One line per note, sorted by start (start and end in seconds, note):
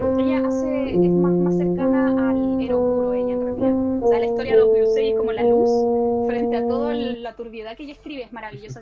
0.00 0.89 C4
0.92 1.77 F3
1.77 2.67 C4
2.67 3.56 B3
3.59 4.01 C4
4.01 4.46 A#3
4.48 5.37 A3
5.37 7.14 A#3